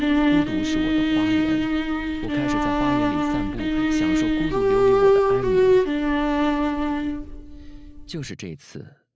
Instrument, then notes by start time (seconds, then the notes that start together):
viola
0.00 D4
0.46 D#4
2.28 D4
3.59 D#4
4.51 G4
5.43 F#4
5.85 D4